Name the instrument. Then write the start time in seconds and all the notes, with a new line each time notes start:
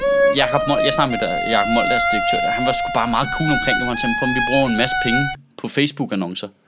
violin
0.00 C#5
0.38 D#5
1.09 F5
3.21 F#5
3.92 G#5
4.65 F#5